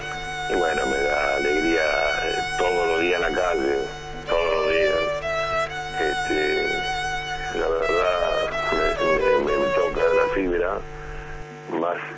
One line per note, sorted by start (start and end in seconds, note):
0.00 4.25 F#5
4.26 5.21 D5
5.22 5.69 E5
5.69 7.81 F#5
7.81 8.04 E5
8.04 8.51 D#5
8.51 8.96 E5
8.96 9.19 C#5
9.19 9.43 B4
9.47 9.95 C#5
9.95 10.42 B4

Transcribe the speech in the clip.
Bueno, me da alegría eh, todos los días en la calle, todos los días. Este, la verdad me, me, toca la fibra, más